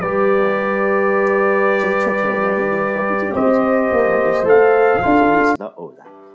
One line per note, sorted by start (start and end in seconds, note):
0.00 3.34 G3
0.00 4.44 G4
0.00 3.34 B4
0.00 3.33 D5
3.34 3.90 C4
3.34 5.00 C5
3.34 4.46 D#5
3.91 4.44 A#3
4.44 5.00 A3
4.44 5.00 A4
4.44 5.56 F5
5.01 5.56 D4
5.01 5.56 F4
5.01 5.56 A4